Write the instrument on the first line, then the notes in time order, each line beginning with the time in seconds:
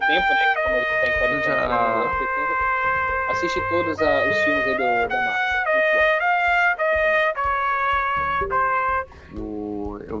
trumpet
0.00 G5
0.55 D#5
1.71 C5
3.97 D#5
4.78 F5
5.09 F#5
5.65 D#5
6.20 F5
6.78 D#5
7.35 C#5
8.50 C5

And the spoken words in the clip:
tempo, né, como a gente tá em quarentena, já- não deve ter tempo, assiste todos ah, os filmes aí do, da Marvel, muito bom. Recomendo. o... Eu